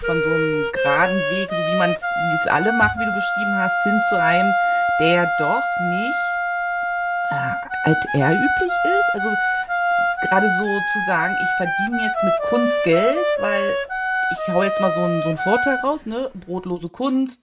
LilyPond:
\new Staff \with { instrumentName = "clarinet" } { \time 4/4 \tempo 4 = 121 ais'4. c''8 cis''4 dis''4 | f''4 fis''4 f''2~ | f''1~ | f''2.~ f''8 fis''8~ |
fis''16 gis''16 fis''4 f''4 fis''4 f''8~ | f''8 fis''4 gis''4 fis''4 g''8 | fis''8 e''8 d''4 e''8 d''8 cis''4 | fis''4 dis''2 fis''4 | }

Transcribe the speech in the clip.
von so einem geraden Weg, so wie man es, wie es alle machen, wie du beschrieben hast, hin zu einem, der doch nicht äh, eher üblich ist. Also gerade so zu sagen, ich verdiene jetzt mit Kunst Geld, weil ich hau jetzt mal so einen, so einen Vorteil raus, ne? Brotlose Kunst,